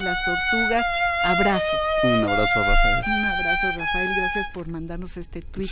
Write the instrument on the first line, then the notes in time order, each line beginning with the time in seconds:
violin
0.00 F#5
0.77 F5
1.52 D#5
2.27 F5
3.02 G5
3.79 G#5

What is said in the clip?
las Tortugas. Abrazos. Un abrazo a Rafael. Un abrazo, Rafael. Gracias por mandarnos este tweet.